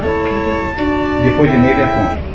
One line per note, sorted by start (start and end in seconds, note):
0.00 0.71 A3
0.00 0.74 E4
0.00 0.74 C#5
0.00 1.44 A5
0.74 1.47 D4
0.74 1.45 F#4
0.74 1.46 D5
1.44 2.15 C#4
1.44 2.15 E4
1.44 2.15 E5
1.44 2.15 G5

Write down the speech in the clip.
Não entendi. Depois de Eneida é ponto.